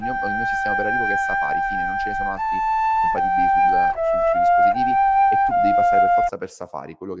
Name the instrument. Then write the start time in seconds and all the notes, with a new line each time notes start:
flute
0.00 G5
2.36 A5
3.15 G5
3.95 E5
4.33 F5
4.73 G5
5.50 F5